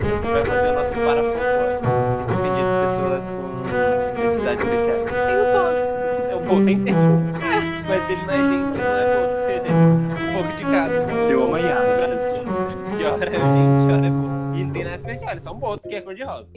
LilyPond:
\new Staff \with { instrumentName = "double bass" } { \time 4/4 \tempo 4 = 130 gis8 ais8 b4 ais4 b4 | b,4 fis2. | b4 ais8 gis8 ais4 b4~ | b2 g4 e4 |
e'4 dis'4 cis'4 b4~ | b4 e4 e'8 dis'8 cis'8 b8 | ais4 b2 fis4 | gis4 cis2. | }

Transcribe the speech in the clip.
A gente vai fazer o nosso parafolclore. Não se sinta ofendidos pessoas com necessidades especiais. Tem o ponto. É o Boto inteiro. Mas ele não é gente, não é Boto. Ele é um pouco de cada. Eu É amo o a Boto Yara, gente. Que hora é gente, hora é Boto. E não tem nada especial, é só um Boto que é cor de rosa.